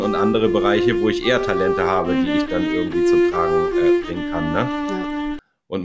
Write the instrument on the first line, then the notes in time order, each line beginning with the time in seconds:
viola
0.01 G4
0.43 F4
1.22 G4
2.05 C4
2.25 D4
2.47 D#4
2.92 F4
3.32 G4
3.71 F4
4.03 D#4
4.14 D4